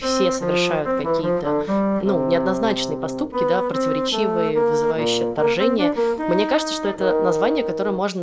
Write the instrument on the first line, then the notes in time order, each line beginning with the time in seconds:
bassoon
0.01 C4
0.40 F3
0.84 C4
1.03 E3
1.21 F3
1.43 D3
1.67 G3
2.03 C3
3.31 B3
3.71 C4
4.11 A3
4.54 A#3
4.95 A#2
5.35 A#3
5.58 C4
5.77 D4
5.95 A#3
6.17 D#4
6.97 D#3